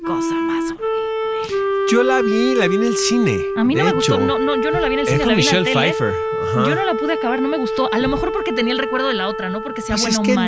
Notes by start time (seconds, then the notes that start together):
0.00 E4
0.78 A4
1.48 G4
3.71 A4